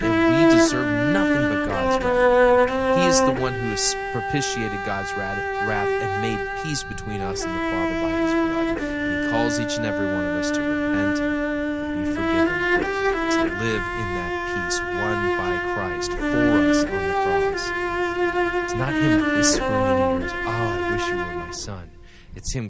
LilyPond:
\new Staff \with { instrumentName = "cello" } { \time 4/4 \tempo 4 = 89 e'4 d'4. c'8 b4 | c'4 g'2.~ | g'2. e'4~ | e'4 d'2.~ |
d'2 e'8 f'8 g'8 e'8 | f'1 | d'4 g'4 f'2 | dis'8 d'8 c'4 f'2 | }